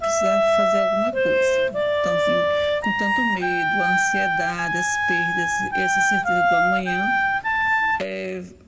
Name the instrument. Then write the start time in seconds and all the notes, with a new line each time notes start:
clarinet
0.00 E5
1.12 C5
1.73 D5
2.82 A#5
3.40 G5
4.56 G#5
5.71 G5
6.24 F5
6.84 G5
7.43 A5